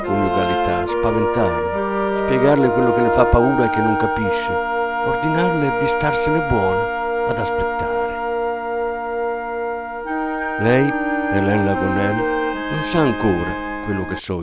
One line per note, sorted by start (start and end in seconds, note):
0.00 0.87 A3
0.00 1.67 F4
0.00 0.86 C5
0.06 0.86 F5
0.86 1.70 A#3
0.86 11.70 A#4
0.86 2.11 D5
1.71 2.53 G3
1.71 2.56 G4
2.11 2.53 D#5
2.53 4.20 D#3
2.53 3.38 F4
2.53 3.36 F5
3.36 4.20 D#4
3.36 4.20 G5
4.20 10.05 A#3
4.20 10.03 D4
4.20 10.04 F5
10.03 14.19 D#4
10.03 10.86 D#4
10.03 12.53 G5
10.86 11.69 D4
11.73 12.15 C4
11.73 14.19 C5
12.16 12.52 A#3
12.52 14.19 G#3
12.52 14.19 G#5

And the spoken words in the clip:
coniugalità, spaventarla, spiegarle quello che le fa paura e che non capisce, ordinarle di starsene buona ad aspettare. Lei, Hélène Lagonel, non sa ancora quello che so